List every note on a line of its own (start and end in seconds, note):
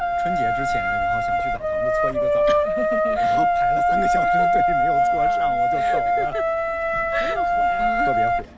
0.00 1.58 F5
1.59 2.12 D#5
2.13 2.64 D5
2.64 3.15 D#5
3.15 6.31 F5
6.31 7.35 E5
7.35 8.40 F5